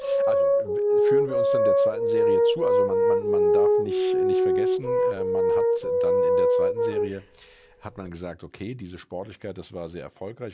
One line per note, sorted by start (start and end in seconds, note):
0.00 0.65 C#5
0.65 1.27 G#4
1.27 1.92 C#5
1.93 2.57 A#4
2.57 2.89 B4
2.89 3.21 A#4
3.21 3.84 G#4
3.84 4.81 F#4
4.82 5.15 B4
5.16 5.81 A#4
5.81 6.76 B4
6.76 6.91 A#4
6.91 7.07 G#4